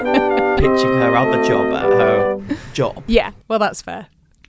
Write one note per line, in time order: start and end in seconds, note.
0.00 0.59 B3
0.00 0.60 D4
0.00 1.20 G4
0.00 0.30 G5
0.30 0.59 F5
0.60 1.19 C4
0.60 1.79 C4
0.60 1.78 D#5
1.20 1.79 A3
1.20 1.79 F#4
1.79 2.40 G3
1.79 2.38 B3
1.79 2.42 G4
1.79 2.39 D5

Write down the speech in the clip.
pitching her other job at her job. yeah, well, that's fair.